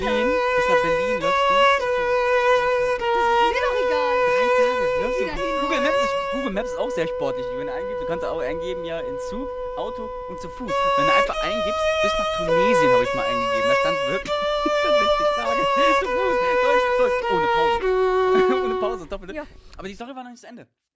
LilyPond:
\new Staff \with { instrumentName = "violin" } { \time 4/4 \tempo 4 = 101 b'2 cis''4 b'4~ | b'4 ais'4 b'2~ | b'4 cis''2 b'4~ | b'1~ |
b'2 cis''4 dis''4~ | dis''4 b'4 cis''2 | d''2 cis''4 b'4~ | b'4 ais'4 fis'2 | }